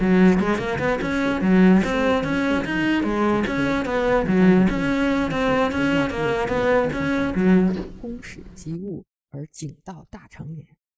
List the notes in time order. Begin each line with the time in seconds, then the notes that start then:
0.00 F#3
0.39 G#3
0.58 A#3
0.78 B3
1.01 C#4
1.41 F#3
1.83 C4
2.23 C#4
2.64 D#4
3.03 G#3
3.47 C#4
3.85 B3
4.27 F#3
4.69 C#4
5.31 C4
5.71 C#4
6.10 A#3
6.48 B3
6.93 C#4
7.35 F#3